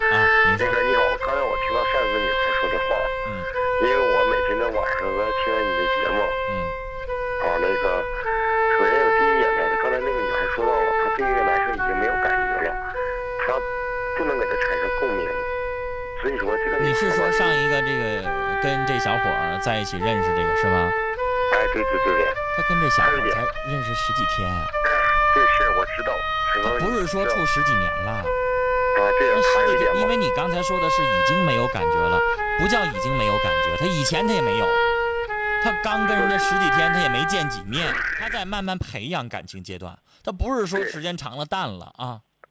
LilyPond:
\new Staff \with { instrumentName = "oboe" } { \time 4/4 \tempo 4 = 51 a'8 b'8 c''2 b'4 | c''2 b'4 a'4~ | a'8 b'8 a'8 g'8 fis'4 b'4~ | b'2 a'4. g'8~ |
g'4 a'4 b'8 c''8 d''4 | dis''4 d''4 dis''4 d''4 | b'2 c''4 ais'8 gis'8 | c''4 ais'4 gis'8 g'4. | }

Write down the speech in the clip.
啊？您说那，个你好，刚才我听到上一个女孩说的话，嗯因为我每天的晚上在听你的节目嗯啊，那个，首先有第一点呢，刚才那个女孩说到了，她对那个男生已经没有感觉了，她不能给他产生共鸣，所以说这个你是说上一个这个跟这小伙儿在一起认识这个是吗？哎，对对对对，他跟这小伙才认识十几天，对是我知道，他不是说处十几年了。啊，对呀因，为你刚才说的是已经没有感觉了，不叫已经没有感觉，他以前他也没有，他刚跟人家十几天，他也没见几面，他在慢慢培养感情阶段，他不是说时间长了淡了啊。